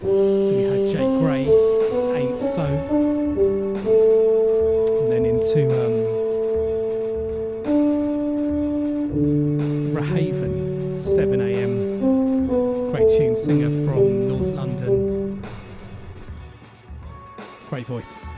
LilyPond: \new Staff \with { instrumentName = "tuba" } { \time 4/4 \tempo 4 = 125 g2 c'4 a4 | b4 cis'4 d'4 g4 | a1~ | a1 |
d'2. d4~ | d4 fis2 g4~ | g4 c'4 b4 a4 | d4 g4 fis4 g4 | }